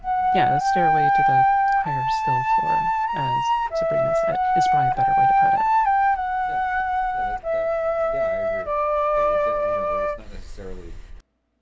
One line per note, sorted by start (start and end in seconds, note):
0.00 0.59 F#5
0.59 1.83 G5
1.83 3.06 A5
3.06 3.68 A#5
3.70 4.32 E5
4.32 4.93 F#5
4.95 5.56 G5
5.56 5.85 A5
5.85 6.15 G5
6.15 7.39 F#5
7.43 8.65 E5
8.65 10.19 D5